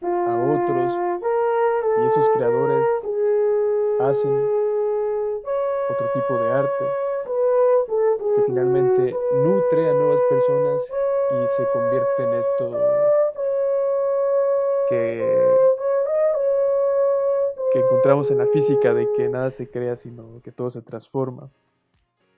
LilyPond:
\new Staff \with { instrumentName = "horn" } { \time 4/4 \tempo 4 = 99 f'2 ais'4 a'4 | ais'4 gis'2.~ | gis'4 cis''2. | b'4 a'8 gis'8 fis'4 b'4~ |
b'2 cis''2~ | cis''4 d''4 cis''2~ | cis''4 c''4 cis''8 dis''8 cis''4~ | cis''4 c''4 gis'2 | }